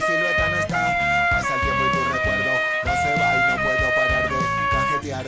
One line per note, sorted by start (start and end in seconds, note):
0.00 0.69 D#5
0.72 1.43 F5
1.43 2.12 C#5
2.12 2.84 D#5
2.86 3.57 F5
3.57 4.28 D#5
4.29 5.00 C#5